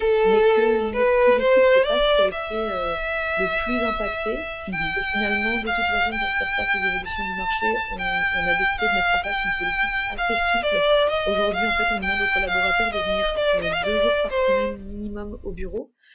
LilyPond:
\new Staff \with { instrumentName = "violin" } { \time 4/4 \tempo 4 = 130 a'2 b'4 c''4 | d''4 e''2.~ | e''2~ e''16 g''4.~ g''16~ | g''16 f''4 g''2 a''8.~ |
a''4~ a''16 g''4.~ g''16 f''4 | g''2 f''4 d''4 | dis''4 f''4 g''4 f''4 | dis''4 d''8 dis''16 f''16 d''4 c''4 | }